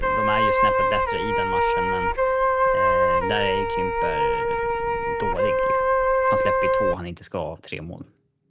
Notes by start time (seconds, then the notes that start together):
0.01 C5
1.06 A#4
2.17 C5
3.20 A#4
5.37 C5